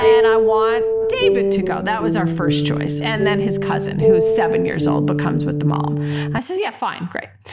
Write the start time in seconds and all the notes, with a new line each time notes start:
0.00 A3
1.20 G3
1.60 F#3
1.99 E3
2.39 D3
3.17 G3
4.00 A3
4.76 D3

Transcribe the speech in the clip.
And I want David to go. That was our first choice. And then his cousin, who's seven years old, but comes with the mom. I says, Yeah, fine, great.